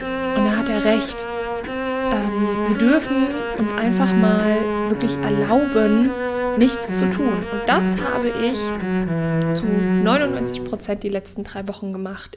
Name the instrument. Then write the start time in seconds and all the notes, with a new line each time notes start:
cello
0.00 C4
0.54 C#4
1.08 A#3
1.67 C4
2.21 G#3
2.74 C#4
3.04 C4
3.31 A#3
3.58 G#3
3.84 F#3
4.42 G#3
4.94 C#3
5.50 C#4
6.05 B3
6.63 A#3
6.87 F#3
7.15 G#3
7.41 A#3
7.70 F#3
8.00 B3
8.25 A#3
8.52 G#3
8.81 F#3
9.06 E3
9.62 F#3
10.18 B2